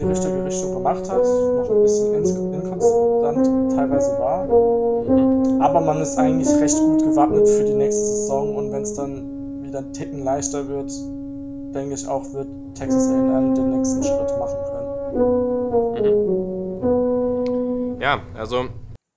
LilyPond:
\new Staff \with { instrumentName = "tuba" } { \time 4/4 \tempo 4 = 107 fis2 b4 gis4 | fis4 ais4 c'4 cis'4 | ais4 c'4 cis'4 c'8 d'8 | dis'4 gis2. |
cis'1~ | cis'2. c'4~ | c'4 cis'2 b4 | ais8 gis8 fis4 b2 | }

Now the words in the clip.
die richtige Richtung gemacht hat, noch ein bisschen inkonstant teilweise war. Mhm. Aber man ist eigentlich recht gut gewappnet für die nächste Saison und wenn es dann wieder ein Ticken leichter wird, denke ich auch, wird Texas AM den nächsten Schritt machen können. Mhm. Ja, also